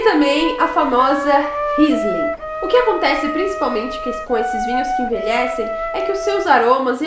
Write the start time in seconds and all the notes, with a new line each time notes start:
0.00 B4
0.96 C#5
1.41 D5
1.89 E5
2.38 D#5
4.27 F#5
5.11 E5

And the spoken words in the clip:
também a famosa Riesling. O que acontece principalmente com esses vinhos que envelhecem é que os seus aromas e